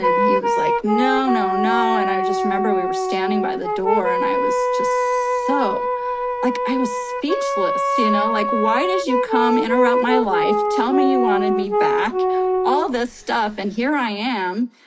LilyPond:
\new Staff \with { instrumentName = "saxophone" } { \time 4/4 \tempo 4 = 149 b'4 ais'4 gis'4 fis'4~ | fis'1~ | fis'4 gis'8 a'8 b'2~ | b'1~ |
b'2 cis''2~ | cis''2~ cis''8 b'8 a'4 | b'4 a'8 gis'4. fis'4~ | fis'4 gis'4 fis'2 | }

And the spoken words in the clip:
And he was like, no, no, no. And I just remember we were standing by the door and I was just so like I was speechless, you know, like, why did you come interrupt my life? Tell me you wanted me back, all this stuff. And here I am